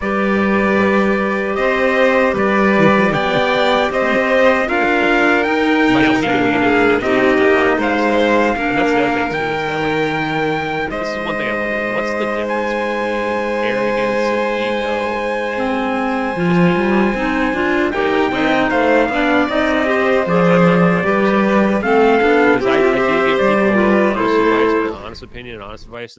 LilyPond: <<
  \new Staff \with { instrumentName = "trumpet" } { \time 4/4 \tempo 4 = 77 d''2 dis''4 d''4 | g''4 dis''4 f''4 g''4 | f''4 dis''4 f''2 | g''2 dis''2 |
gis''1~ | gis''2. g''4 | f''4 dis''4 d''2 | f''4 e''4 d''4 c''4 | }
  \new Staff \with { instrumentName = "violin" } { \time 4/4 b'2 c''4 b'4 | d''4 c''4 ais'2~ | ais'8 gis'8 g'4 c''4 ais'4~ | ais'2 c''2~ |
c''1~ | c''2. ais'8 dis''8 | c''8 d''4 c''4. b'4 | a'4 g'8 c''4 b'8 a'4 | }
  \new Staff \with { instrumentName = "clarinet" } { \time 4/4 g'1~ | g'2 f'4 dis'4 | d'4 dis'2 d'4 | dis'1~ |
dis'1 | c'4 f'4 dis'8 f'8 g'8 dis'8~ | dis'8 d'8 dis'8 g'8 gis'4 g'4 | c'8 d'8 e'16 f'16 g'4 f'8 e'4 | }
  \new Staff \with { instrumentName = "cello" } { \time 4/4 g2 c'4 g4 | b4 c'4 d'4 dis'4 | ais4 c'8 ais8 gis4 ais4 | dis2 gis2~ |
gis1~ | gis4 f8 g8 c'8 d'8 dis'8 c'8 | a8 b8 c'4 f4 g4 | a8 b8 c'4 g4 a4 | }
>>